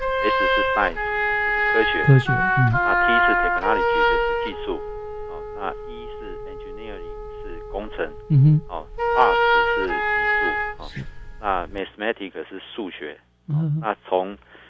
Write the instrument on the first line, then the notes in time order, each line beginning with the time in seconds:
oboe
0.00 C5
0.95 G#4
2.25 F#4
2.71 F4
3.62 A#4
4.50 G#4
8.98 A#4
9.88 G#4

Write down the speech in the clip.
S 是 Science。就是科学，科学，嗯，那 T 是 technology，就是技术，好，那 E 是 engineering，是工程，嗯哼，好，Arts 是艺术，好，那 mathematics 是数学，嗯，那从